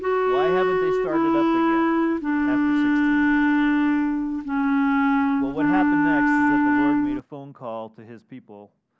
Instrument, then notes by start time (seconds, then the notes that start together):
clarinet
0.00 F#4
1.08 E4
2.20 D4
4.44 C#4
5.55 D4